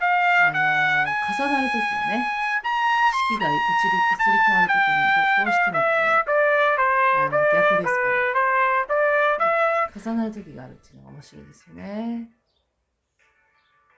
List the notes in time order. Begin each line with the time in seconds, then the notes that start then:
0.00 F5
0.53 F#5
1.05 G#5
2.63 A#5
3.13 C6
3.40 A#5
4.18 A5
4.68 G5
5.45 F5
5.73 E5
6.27 D5
6.77 C5
7.31 D5
7.84 B4
8.34 C5
8.89 D5
9.39 E5